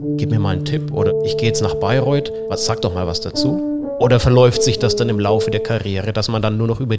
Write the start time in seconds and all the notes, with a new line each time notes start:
0.00 D3
0.95 A3
3.33 D4
3.82 C#4
4.30 B3
4.53 A3
4.77 G#3
5.26 A3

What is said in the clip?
gib mir mal einen Tipp oder ich gehe jetzt nach Bayreuth, was, sag doch mal was dazu? Oder verläuft sich das dann im Laufe der Karriere, dass man dann nur noch über